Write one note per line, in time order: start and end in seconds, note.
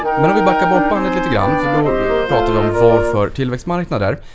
0.00 0.45 D#3
0.00 1.38 D#4
0.00 0.94 A#4
0.00 0.93 G5
0.48 0.70 D#4
0.71 0.93 D4
0.93 1.37 C4
0.93 1.38 C5
0.93 1.38 G#5
1.37 1.82 B3
1.37 1.83 D4
1.37 1.83 D5
1.37 1.63 G5
1.63 1.82 F5
1.82 2.06 C4
1.82 2.26 G4
1.82 2.72 C5
1.82 2.27 D#5
2.08 2.28 A#3
2.26 2.72 A3
2.26 3.16 F4
2.26 2.50 F5
2.53 2.73 D#5
2.72 3.18 A#3
2.72 3.17 A#4
2.72 3.18 D5